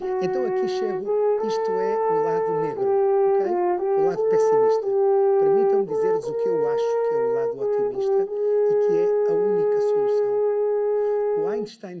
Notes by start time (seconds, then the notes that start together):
0.01 F#4
1.04 G#4
1.38 A4
2.76 G4
3.45 F4
3.78 G4
4.14 A4
4.82 G4
5.87 A4
6.23 A#4
7.57 G#4
7.93 G4
8.27 G#4